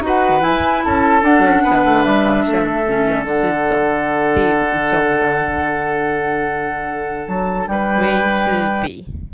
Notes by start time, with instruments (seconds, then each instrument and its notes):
0.00 bassoon D#4, clarinet F#4, oboe B4
0.06 flute F#5
0.40 clarinet E4, bassoon E4, flute G#5
0.84 bassoon C#4, oboe A4, flute A5
1.22 bassoon D4, clarinet D4, flute F#5
1.43 bassoon C#4
1.63 bassoon B3, oboe B4
1.84 bassoon A3
2.03 bassoon G3, flute E5
2.45 bassoon A3, oboe A4
2.87 clarinet C#4
3.23 bassoon D3, clarinet D4, flute F#5
7.27 bassoon F#3, flute A5
7.67 bassoon G3, oboe B4, flute G5